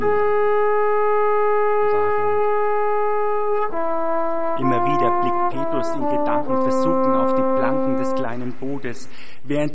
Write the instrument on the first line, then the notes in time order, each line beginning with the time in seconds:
trombone
0.00 G#4
3.71 E4
4.61 F4
5.53 E4
5.98 D4
6.44 C4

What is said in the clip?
nur? Warum? Immer wieder blickt Petrus in Gedanken versunken auf die Planken des kleinen Bootes, während